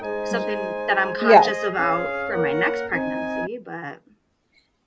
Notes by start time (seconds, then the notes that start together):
0.00 G#3 D#4 C5 G#5
1.16 G#4 D#5
1.74 C#4 C#5 F5
2.31 A#3 A#4 F#5
2.91 C4 D#4 D#5 G#5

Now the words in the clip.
something that I'm conscious yeah. about for my next pregnancy, but